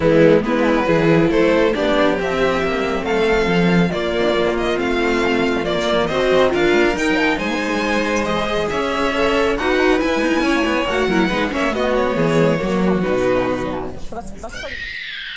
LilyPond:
<<
  \new Staff \with { instrumentName = "violin" } { \time 4/4 \tempo 4 = 138 e'4 b'2 c''4 | d''4 e''2 f''4~ | f''4 d''4. dis''8 f''4~ | f''4 d''4 dis''4 f''4 |
g''4 gis''2 dis''4 | e''2 fis''4 gis''4~ | gis''4 fis''4. e''8 dis''8 cis''8~ | cis''2 b'2 | }
  \new Staff \with { instrumentName = "violin" } { \time 4/4 b4 e'4 gis'4 a'4 | g'2. a'4~ | a'4 f'2.~ | f'2 c''4 ais'4~ |
ais'4 c''2. | cis''2 b'2 | cis''4. ais'8 b'8 cis''8 fis'4 | gis'4 fis'2. | }
  \new Staff \with { instrumentName = "viola" } { \time 4/4 gis4 b4 e'2 | d'4 c'2.~ | c'4 ais2 c'4~ | c'4 ais4 fis'4 f'4 |
dis'2. gis'4~ | gis'4 a'4 fis'4 e'4~ | e'4 fis'8 e'8 dis'8 cis'8 b4~ | b4 ais4 dis'2 | }
  \new Staff \with { instrumentName = "cello" } { \time 4/4 e4 gis4 e4 a4 | b4 c'4 ais4 a4 | f4 ais2 a4~ | a4 ais4 c'4 d'4 |
dis'4 gis2. | cis'2 dis'4 e'8 dis'8 | cis'8 b8 ais8 fis8 gis8 ais8 b4 | e4 fis4 b,2 | }
>>